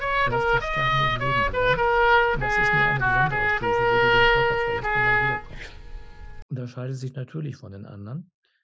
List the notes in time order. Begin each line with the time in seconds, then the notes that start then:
0.00 C#5
0.30 A#4
0.60 D#5
1.19 C#5
1.53 B4
1.76 A#4
2.40 G#4
2.99 F#4
3.30 G#4
3.62 A#4
4.82 G#4